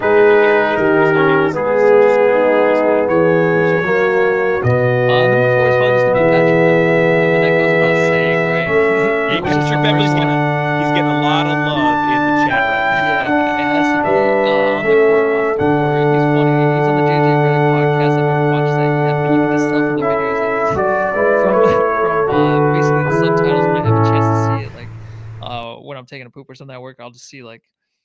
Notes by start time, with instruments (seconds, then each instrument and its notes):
0.00 tuba G#3, trombone D#4, horn G#4, trumpet B4
0.76 tuba D#3, horn G4, trumpet A#4
1.15 trombone C#4
1.52 tuba G#3, trombone B3, trumpet G#4, horn G#4
2.32 horn D#4
3.07 tuba E3, horn G#4, trumpet C#5
3.81 tuba F#3, trombone A#3, horn F#4
4.63 tuba B2, trombone B3, trumpet D#5
6.14 tuba E3, horn G#4, trumpet E5
8.64 tuba A3, trombone C#4, horn A4
9.43 tuba D3, trombone D4, trumpet F#5
11.72 tuba D4, trumpet A5
12.49 tuba C#4, trombone E4, trumpet G5
13.25 tuba D4, trombone D4, trumpet F#5
14.03 tuba G3, horn B4, trumpet E5
14.81 tuba A3, trombone C#4, horn A4
15.56 tuba D3, trombone D4, trumpet F#5
19.26 tuba D4
19.99 tuba C#4, trombone E4, trumpet E5
20.74 tuba F#3, trombone F#4, trumpet D5
21.14 tuba G#3, trombone E4, horn B4
21.52 tuba A3, trumpet C#5
21.93 horn A4
22.27 tuba D3, trombone F#4, trumpet B4
23.05 tuba E3, trombone E4, horn G#4
23.48 trombone D4
23.83 tuba A2, trombone C#4, horn E4, trumpet A4